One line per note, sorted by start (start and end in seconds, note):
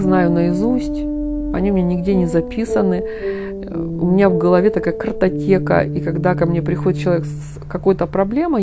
0.00 1.58 D4
1.58 2.10 C#4
2.10 2.63 B3
2.67 3.19 A3
3.19 3.70 G3
3.70 4.22 E3
4.23 5.24 A3
5.24 7.35 D3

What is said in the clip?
знаю наизусть, они у меня нигде не записаны. У меня в голове такая картотека, и когда ко мне приходит человек с какой-то проблемой,